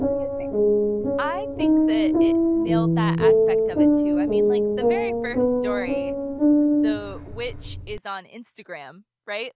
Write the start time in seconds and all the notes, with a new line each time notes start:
0.00 C#4
0.52 G#3
1.03 C#4
1.59 D#4
2.14 E4
2.65 E3
3.19 A3
3.76 D4
4.28 G#3
4.80 A#3
5.35 B3
5.87 C#4
6.39 D4